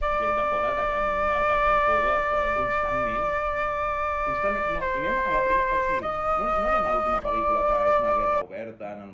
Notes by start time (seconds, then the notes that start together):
0.01 D5
4.81 C5
6.01 D#5
7.23 D5